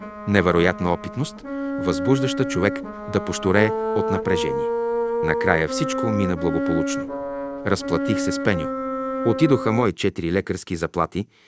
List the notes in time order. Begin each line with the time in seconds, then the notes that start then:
0.00 G#3
1.42 C#4
2.82 G#3
3.52 A3
4.24 A#3
5.66 C4
6.34 C#4
7.06 C#3
7.78 C#4
8.49 C4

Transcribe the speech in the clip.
невероятна опитност, възбуждаща човек да пошторее от напрежение. Накрая всичко мина благополучно. Разплатих се с Пеню. Отидоха мои четири лекарски заплати,